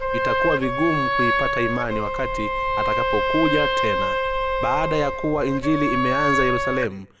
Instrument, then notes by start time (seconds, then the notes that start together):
oboe
0.00 C5
0.60 C#5
1.88 C5
5.62 C#5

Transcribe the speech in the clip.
itakuwa vigumu kuipata imani wakati atakapokuja tena. Baada ya kuwa injili imeanza yerusalemu